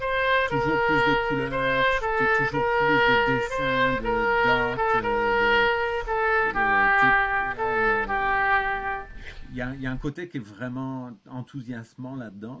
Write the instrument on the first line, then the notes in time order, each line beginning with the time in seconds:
oboe
0.00 C5
0.50 A#4
1.51 C5
2.01 A4
2.52 A#4
3.50 C5
4.04 A#4
4.76 A4
5.02 A#4
6.07 A4
6.54 G4
7.57 A4
8.07 G4